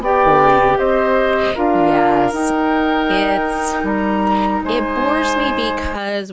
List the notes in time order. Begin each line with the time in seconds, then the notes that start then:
0.00 B3 G4 D5 G5
0.78 C4 C5 D#5
1.54 D4 F4 A#4 F5
2.32 D#4 G5
3.83 G3 A#5
4.63 G#3 C5 G#5